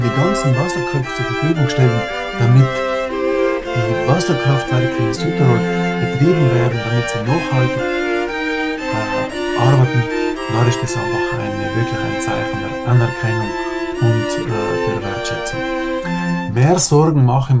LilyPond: <<
  \new Staff \with { instrumentName = "violin" } { \time 4/4 \tempo 4 = 116 e''4 a''4 g''4 f''4~ | f''4 e''4 c''4 f''8 g''8~ | g''2 f''2~ | f''4 g''4 gis''8 g''8 f''4 |
g''4 a''4 ais''4 g''8 a''8 | ais''4 a''4 g''2~ | g''4 a''2 ais''4 | a''4 g''2 a''4 | }
  \new Staff \with { instrumentName = "violin" } { \time 4/4 c''2 e''4 d''4~ | d''4 c''4 g'4 c''4 | d''4 c''8 g'8 a'2 | c''4 d''4 c''4. ais'8~ |
ais'4 c''4 d''4 ais'4 | c''1~ | c''2. d''4 | a'4 d''4 c''2 | }
  \new Staff \with { instrumentName = "viola" } { \time 4/4 g'4 f'4 g'4 a'4 | g'2 e'4 f'4~ | f'4 e'4 c'2 | f'4 ais'4 dis'4 f'4 |
dis'2 f'4 dis'8 f'8 | g'4 f'4 e'2~ | e'4 f'2.~ | f'2 e'4 c'4 | }
  \new Staff \with { instrumentName = "cello" } { \time 4/4 c'4 f'4 e'4 d'8 c'8 | b8 g8 c'4. ais8 a4 | ais4 c'4 f2 | a4 ais4 c'4 d'4 |
dis'4 c'4 d'4 dis'4 | e'4 f'4 c'2~ | c'4 f'4 e'4 d'4 | c'4 ais4 c'4 f4 | }
>>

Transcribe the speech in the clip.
die ganzen Wasserköpfe zur Verfügung stellen, damit die Wasserkraftwerke in Südtirol betrieben werden, damit sie nachhaltig äh, arbeiten, dann ist das einfach eine, wirklich ein Zeichen der Anerkennung und äh, der Wertschätzung. Mehr Sorgen machen